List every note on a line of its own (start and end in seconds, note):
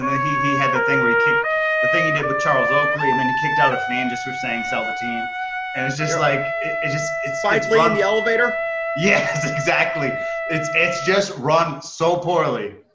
0.00 0.74 C#5
0.74 1.43 A#4
1.43 2.18 D#5
2.22 2.97 D5
2.97 3.71 A5
3.71 5.96 F#5
5.98 11.23 E5